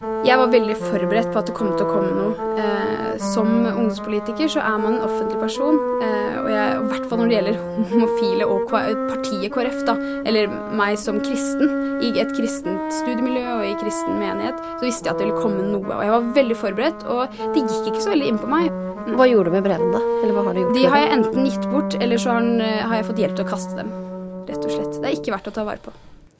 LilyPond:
\new Staff \with { instrumentName = "bassoon" } { \time 4/4 \tempo 4 = 76 a4 f4 e4 a4 | g4 gis4 a4 b4 | c'4 f4 ais4 c'4 | cis'4 gis4 cis'2 |
dis'4 e'2 e4 | gis2 a4 gis8 fis8 | gis4 ais4 b8 a8 g4~ | g4 fis2 d4 | }